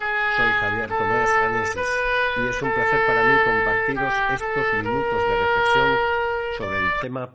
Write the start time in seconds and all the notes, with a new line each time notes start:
0.00 G#4
0.89 A4
1.75 B4
2.62 A4
3.95 G4
4.39 A4
4.84 A#4
6.61 D5